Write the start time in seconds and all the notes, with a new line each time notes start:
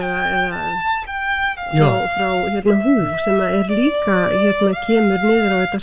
0.00 G5
0.52 A5
1.06 G5
1.56 F5
2.66 E5
3.68 D5
4.72 F5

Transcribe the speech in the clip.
eða, eða frá, frá hérna hú sem er líka hérna kemur niður á þetta